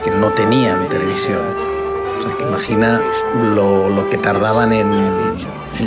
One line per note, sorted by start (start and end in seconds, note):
0.00 0.87 A4
0.87 2.66 G4
2.70 3.58 A4
3.58 4.46 G4
4.46 5.35 A4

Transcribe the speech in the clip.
que no tenían televisión. O sea, que imagina lo, lo que tardaban en, en,